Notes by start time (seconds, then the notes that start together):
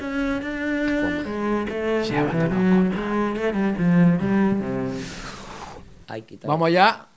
0.00 C#4
0.42 D4
1.25 G#3
1.69 A3
2.10 D3
2.32 E3
2.49 F#3
2.95 G#3
3.36 A3
3.53 G3
3.78 F3
4.19 G3
4.60 C3